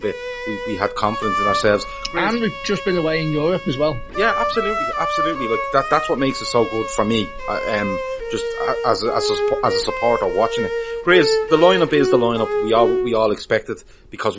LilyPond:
\new Staff \with { instrumentName = "viola" } { \time 4/4 \tempo 4 = 146 b'2~ b'8 cis''8 d''4 | cis''1~ | cis''2 d''4 e''4 | d''4 cis''4 dis''4 cis''4~ |
cis''2 c''2 | ais'2 gis'4. ais'8 | c''4 ais'2 a'4 | ais'4 fis'4 gis'4 fis'4 | }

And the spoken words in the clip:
bit, we, we had confidence in ourselves. Great. And we've just been away in Europe as well. Yeah, absolutely, absolutely. Like that, that's what makes it so good for me. Uh, um, just as a, as a, as a supporter watching it. Grizz, the lineup is the lineup we all, we all expected because